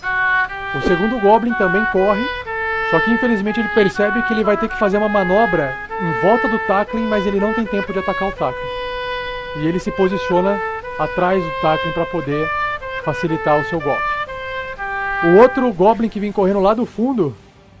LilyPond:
\new Staff \with { instrumentName = "oboe" } { \time 4/4 \tempo 4 = 122 fis'4 g'2 fis'4 | b'4 a'2 gis'4 | fis'4 e'8 fis'8 gis'2 | a'2 b'4 a'8 b'8 |
cis''4 b'2. | c''8 b'8 a'4 b'4 c''4~ | c''4 d''4 c''8 b'8 a'4 | d''4 c''4 g'2 | }